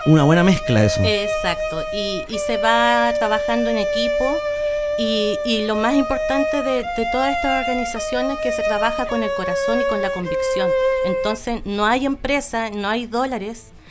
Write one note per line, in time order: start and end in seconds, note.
0.00 2.26 D#5
2.32 5.71 D5
5.71 6.82 D#5
6.82 7.95 F5
7.95 9.08 D#5
9.08 10.21 C#5
10.25 11.38 C5